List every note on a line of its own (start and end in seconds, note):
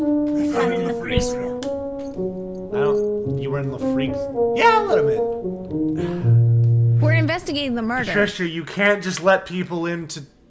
0.00 0.53 D4
0.53 1.07 A#3
1.09 1.61 B3
1.61 2.15 C#4
2.16 2.70 F#3
2.70 3.24 G#3
3.25 3.79 C#3
3.80 4.07 C4
4.07 4.34 C#4
4.34 4.88 A#3
4.88 5.15 A3
5.15 5.42 A#3
5.42 5.69 F#3
5.70 5.97 D#3
5.97 6.21 F3
6.21 7.29 A#2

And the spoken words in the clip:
I found it in the freezer. I don't. You were in the freaks. Yeah, let him in. We're investigating the murder. Patricia, you can't just let people into.